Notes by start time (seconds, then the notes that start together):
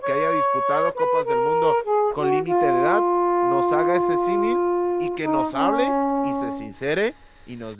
0.00 C#5
0.94 B4
1.24 A#4
1.83 G#4
2.16 F#4
2.43 F4
5.21 D#4
5.50 C#4